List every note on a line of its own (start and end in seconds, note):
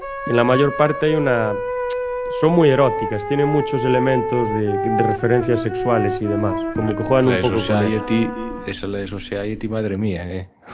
0.00 1.03 C#5
1.06 2.58 B4
2.58 3.09 A4
3.09 3.58 G#4
3.58 4.62 A4
4.65 5.17 G4
5.17 5.40 F#4
5.40 5.66 E4
5.66 6.18 F#4
6.22 6.74 E4
6.75 7.25 D#4
7.25 7.75 C#4
7.75 8.79 B3